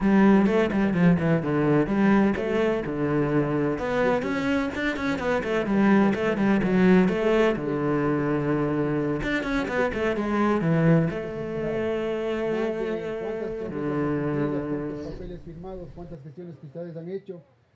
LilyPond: \new Staff \with { instrumentName = "cello" } { \time 4/4 \tempo 4 = 127 g4 a8 g8 f8 e8 d4 | g4 a4 d2 | b4 cis'4 d'8 cis'8 b8 a8 | g4 a8 g8 fis4 a4 |
d2.~ d8 d'8 | cis'8 b8 a8 gis4 e4 a8~ | a1~ | a4 d2. | }